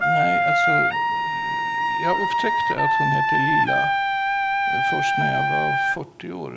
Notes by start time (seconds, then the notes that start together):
0.00 F5
0.91 A#5
2.77 A5
3.66 G5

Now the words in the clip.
Nej, alltså, jag upptäckte att hon hette Lila eh, först när jag var 40 år.